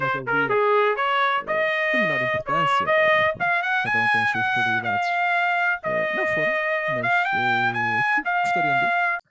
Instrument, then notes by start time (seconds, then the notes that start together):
trumpet
0.00 C5
0.27 A#4
0.49 G#4
0.96 C#5
1.47 D#5
2.46 C#5
2.86 D#5
3.39 F5
3.62 F#5
3.86 G#5
4.34 F#5
4.83 F5
5.83 D#5
7.02 F5
7.25 G5
7.73 G#5
8.24 F5